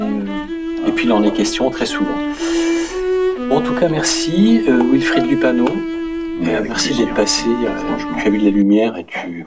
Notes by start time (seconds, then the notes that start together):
0.00 C#4
0.27 D4
0.47 E4
1.88 D4
2.39 E4
2.90 F#4
3.36 B3
3.82 E4
6.74 D4